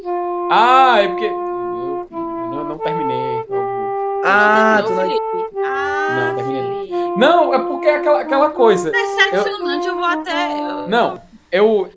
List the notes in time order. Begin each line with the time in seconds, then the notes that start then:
0.00 F4
2.08 E4
2.77 A4
3.46 G4
4.81 A4
5.51 G4
6.85 F4
8.22 D#4
8.52 F4
8.88 G4
9.55 F4
10.06 D#4
10.26 D4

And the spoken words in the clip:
Ah, é porque eu não, não terminei algo. Ah, tu não. Felipe. Ah, não, terminei não. Não, é porque é aquela, aquela coisa. Decepcionante, eu, eu vou até. Eu... Não, eu.